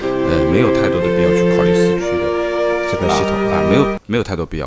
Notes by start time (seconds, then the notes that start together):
0.00 C3 E4 G4 C5
0.96 F3 F4 A4
1.98 A#3 A#4 D5
2.96 G3 G4 D#5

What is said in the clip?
呃没有太多的必要去考虑四驱的这个系统啊啊，没有没有太多必要。